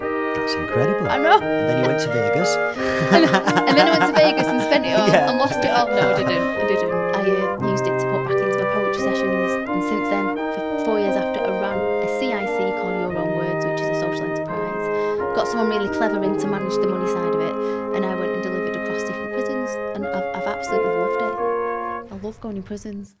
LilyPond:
<<
  \new Staff \with { instrumentName = "trumpet" } { \time 4/4 \tempo 4 = 87 dis''4. f''8 g''4 f''4 | dis''4 f''4 g''4 gis''4 | g''8 f''8 dis''4 d''4 c''4 | d''4 dis''4 f''4 g''4~ |
g''4 f''2 dis''4~ | dis''4 c''4 ais'4. gis'8~ | gis'2 dis''2~ | dis''4 f''2 cis''4 | }
  \new Staff \with { instrumentName = "horn" } { \time 4/4 ais'4 c''8 d''8 dis''4 d''4 | c''4 ais'2 c''4 | d''4. c''4 b'8 g'4 | b'4 c''4 ais'2 |
c''2 ais'8 gis'8 g'4~ | g'4 gis'2 g'4 | gis'1 | c''4 cis''4 c''4 ais'4 | }
  \new Staff \with { instrumentName = "trombone" } { \time 4/4 g'4 gis'4 ais'4. gis'8 | g'4 f'4 dis'2 | d'8 b8 c'8 dis'8 gis'8 g'16 f'16 dis'4 | g'2 f'4 dis'4~ |
dis'2 d'4 dis'4~ | dis'2 f'4 dis'8. cis'16 | c'1 | gis'2 f'2 | }
  \new Staff \with { instrumentName = "tuba" } { \time 4/4 dis'4 gis4 dis4 ais4 | c'4 d'4 dis'4 c'4 | b4 c'8 gis8 f8 g8 c4 | g4 c'4 d'4 dis'8 d'8 |
c'8 ais8 gis4 ais4 dis4~ | dis4 gis4 cis'8 ais8 dis'8 dis8 | gis1~ | gis4 cis'4 a4 ais4 | }
>>